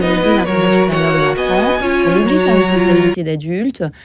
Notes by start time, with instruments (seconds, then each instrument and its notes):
0.00 cello B3, viola D#4, violin B4 D#5
0.23 viola E4
0.44 cello F#3, viola F#4, violin A#4 C#5
0.90 cello A#3, violin C#5 F#5
1.36 cello B3, violin D#5 G#5
1.79 cello C#4, viola F4, violin C#5
2.23 cello F#3, viola F#4, violin A#5
2.74 viola F4